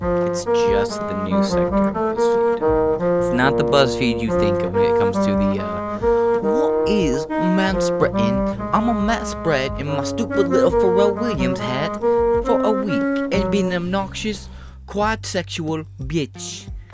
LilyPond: \new Staff \with { instrumentName = "bassoon" } { \time 4/4 \tempo 4 = 140 f4 ais4 gis4 g8 f8 | g8 a8 ais4 dis4 f4 | ais,2 f4 ais4 | g4 gis4 ais4 dis4~ |
dis4 dis'4 f4 g4 | gis2. cis4 | cis'8 c'8 ais4 gis8 fis8 gis4 | ais4 c'4 cis'4 fis4 | }